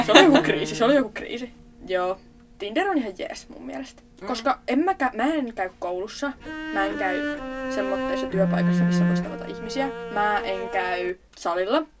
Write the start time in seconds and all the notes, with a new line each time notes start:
0.00 D#3
0.91 A#3
6.45 D#4
6.92 D4
7.37 C4
8.32 F3
9.25 A#3